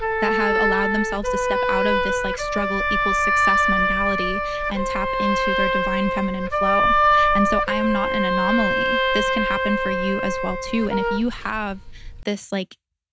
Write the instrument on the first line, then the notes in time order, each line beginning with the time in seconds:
oboe
0.00 A4
1.23 B4
2.37 D5
4.74 C5
6.50 D5
7.67 C5
10.90 A#4